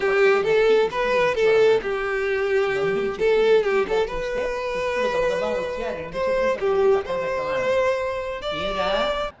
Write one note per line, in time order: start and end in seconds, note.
0.00 0.43 G4
0.43 0.89 A4
0.91 1.35 B4
1.35 1.80 A4
1.82 3.18 G4
3.18 3.63 A4
3.63 3.86 G4
3.88 4.07 A4
4.07 6.11 B4
6.12 6.58 C5
6.60 7.05 G4
7.05 8.41 C5
8.41 9.31 D5